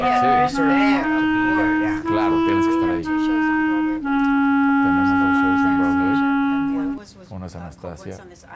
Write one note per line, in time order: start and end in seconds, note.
0.00 0.50 B3
0.50 1.00 C#4
1.00 2.00 D#4
2.02 3.01 E4
3.01 4.00 D#4
4.00 6.98 C#4